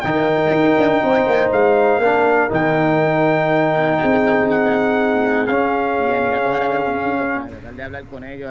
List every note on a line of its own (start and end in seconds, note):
0.00 0.49 D#3
0.00 2.02 D#4
0.00 1.03 A#4
0.00 1.49 G5
0.49 0.74 D#4
0.77 1.02 D4
1.03 1.26 C4
1.03 2.02 C5
1.26 1.51 A#3
1.52 1.98 G#3
1.52 2.51 F5
1.98 2.47 A#3
1.98 2.49 D4
1.98 3.99 A#4
2.49 3.99 D#3
2.49 5.47 D#4
2.49 4.50 G5
3.99 5.49 C4
3.99 7.46 G#4
4.50 5.46 F#5
5.46 7.47 C#4
5.46 7.48 C#4
5.46 7.44 F5